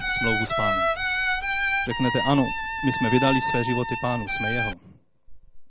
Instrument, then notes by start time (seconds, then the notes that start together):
violin
0.00 F#5
0.49 E5
0.95 F#5
1.41 G5
1.89 A#5
2.34 A5
4.26 G5